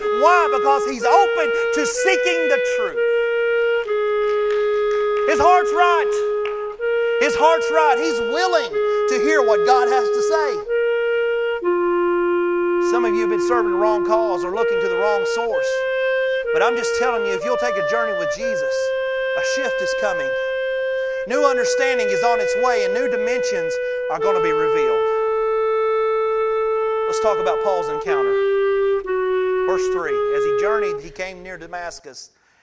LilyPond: \new Staff \with { instrumentName = "clarinet" } { \time 4/4 \tempo 4 = 62 gis'4 ais'4 b'4 ais'4 | gis'2. ais'4~ | ais'4 gis'2 ais'4 | f'2. ais'4 |
c''4 ais'4 d''4 c''4~ | c''2 b'2~ | b'4 a'2.~ | a'4 g'4 fis'4 gis'4 | }